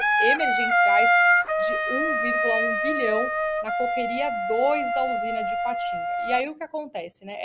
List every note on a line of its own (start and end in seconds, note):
0.00 0.37 G#5
0.39 0.70 F#5
0.70 1.43 F5
1.47 3.66 D#5
3.66 6.41 F5